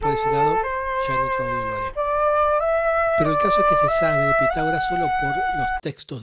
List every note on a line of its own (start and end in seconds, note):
0.01 0.63 A4
0.63 1.92 C5
1.95 2.60 D5
2.60 3.24 E5
3.24 3.87 D5
3.87 4.50 E5
4.50 5.79 F#5